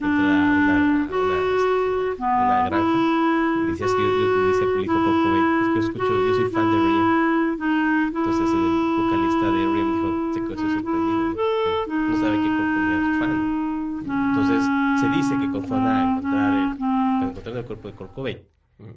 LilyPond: \new Staff \with { instrumentName = "clarinet" } { \time 4/4 \tempo 4 = 111 d'2 fis'2 | b4 e'2 fis'4~ | fis'4 e'2 fis'4 | e'2 dis'4 e'4~ |
e'2.~ e'8 dis'8 | e'4 a'4 dis'2~ | dis'2 cis'2~ | cis'4 c'4 cis'4 c'4 | }